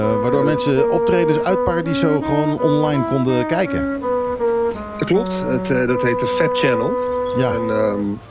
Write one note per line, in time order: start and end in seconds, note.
0.00 0.73 B3
0.74 1.46 A#3
1.46 1.82 B3
1.83 2.20 C#4
2.20 2.56 D#4
2.56 2.91 B3
2.91 3.26 E4
3.26 3.63 D#4
3.63 3.99 C#4
4.00 4.37 B3
4.37 4.73 A#3
4.73 5.09 G#3
5.12 5.85 F#3
5.86 8.03 B3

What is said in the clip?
waardoor Eh, mensen optredens uit Paradiso gewoon online konden kijken. Dat klopt. Het, eh, dat heette Fab Channel. Ja, En ehm,